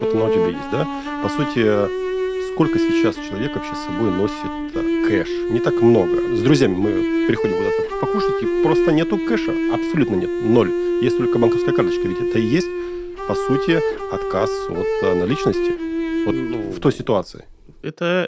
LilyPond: \new Staff \with { instrumentName = "viola" } { \time 4/4 \tempo 4 = 114 a4 cis'4 d'4 fis'4~ | fis'4 e'4 d'2~ | d'4 e'4 f'2~ | f'4 e'4 a'4 g'4 |
f'4 e'2 f'4~ | f'1~ | f'4 g'4 a'8 g'4. | a'4 g'8 f'8 e'2 | }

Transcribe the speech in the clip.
вот она у тебя есть, да? По сути, сколько сейчас человек вообще с собой носит а, кэш? Не так много. С друзьями мы приходим куда-то покушать, и просто нету кэша. Абсолютно нет. Ноль. Есть только банковская карточка. Ведь это и есть, по сути, отказ от а, наличности. Вот ну, в той ситуации. Это,